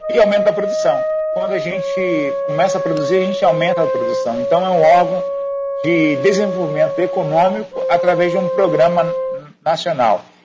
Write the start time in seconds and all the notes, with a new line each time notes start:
0.00 D#5
1.71 C#5
3.42 C5
4.28 C#5
7.71 C5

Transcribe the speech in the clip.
e aumenta a produção. Quando a gente começa a produzir, a gente aumenta a produção. Então é um órgão de desenvolvimento econômico através de um programa nacional.